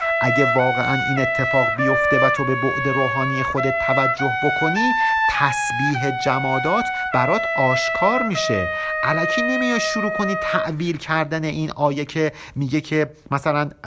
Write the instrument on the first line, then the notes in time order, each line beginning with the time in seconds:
trumpet
0.00 E5
0.59 F#5
1.16 E5
1.78 D5
2.35 C#5
3.56 E5
4.18 F#5
4.75 A5
5.33 G#5
5.94 F#5
7.12 E5
8.33 D#5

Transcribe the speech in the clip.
اگه واقعا این اتفاق بیفته و تو به بعد روحانی خودت توجه بکنی تسبیح جمادات برات آشکار میشه. علکی نمیای شروع کنی تعویل کردن این آیه که میگه که مثلا